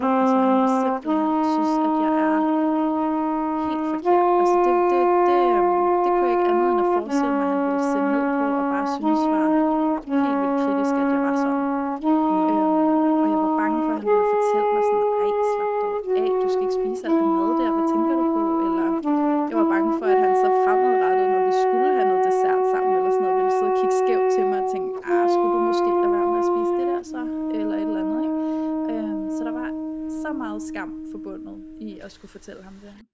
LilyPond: \new Staff \with { instrumentName = "saxophone" } { \time 4/4 \tempo 4 = 60 c'4 dis'2. | f'2. cis'4~ | cis'4 dis'4 cis'2 | dis'2 gis'2 |
fis'4 e'2 d'8 e'8 | fis'1~ | fis'4 f'2 dis'4~ | dis'1 | }